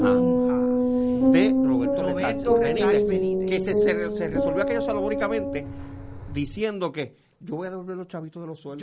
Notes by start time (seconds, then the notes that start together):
0.00 B3
1.20 C4
1.83 C#4
2.47 A#3
2.77 G#3
3.08 F#3
3.70 G#3
4.34 C#4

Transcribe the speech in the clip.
La monja. De Roberto, Roberto Resach Resach Benítez. Que se, se, se resolvió aquello salomónicamente diciendo que yo voy a devolver los chavitos de los sueldos.